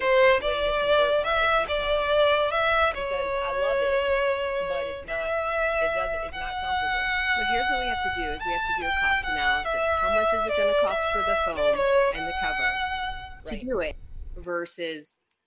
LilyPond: \new Staff \with { instrumentName = "violin" } { \time 4/4 \tempo 4 = 143 c''4 d''2 e''4 | d''2 e''4 cis''4~ | cis''1 | e''2. fis''4~ |
fis''1 | a''4 g''4 fis''4 e''4~ | e''4 d''4 e''4. d''8 | cis''4 fis''2. | }